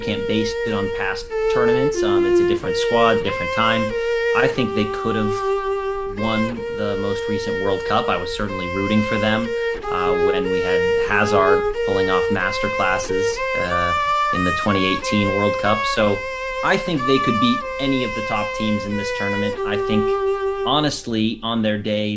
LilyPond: \new Staff \with { instrumentName = "viola" } { \time 4/4 \tempo 4 = 92 ais'2 a'4 f'4 | ais'4 c''4 ais'4 g'4~ | g'4. c''8 ais'2~ | ais'4 c''4. ais'8 gis'4 |
ais'4 gis'4 ais'4 c''4 | ais'8 c''8 d''4 dis''8 cis''8 c''4 | cis''8 c''4. d''4 c''4~ | c''4 b'4 g'2 | }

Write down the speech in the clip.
can't base it on past tournaments. Um, it's a different squad, different time. I think they could have won the most recent World Cup. I was certainly rooting for them uh, when we had Hazard pulling off master classes uh, in the 2018 World Cup. So I think they could beat any of the top teams in this tournament. I think honestly, on their day,